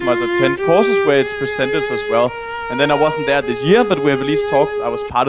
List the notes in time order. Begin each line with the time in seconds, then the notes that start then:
0.00 F4
0.57 G4
1.12 G#4
2.26 A#4
3.40 G#4